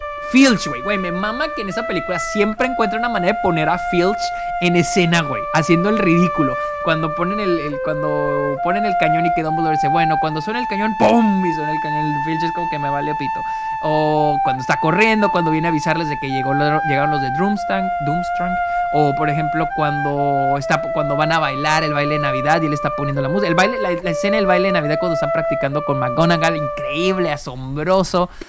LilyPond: \new Staff \with { instrumentName = "flute" } { \time 4/4 \tempo 4 = 70 d''2 e''4 f''4~ | f''2 d''2~ | d''4 c''4 f''4 g''4 | a''1~ |
a''8 g''8 a''2 g''4~ | g''8 f''2~ f''8 g''8 f''8 | e''4 d''2 c''4 | d''4 e''4 d''2 | }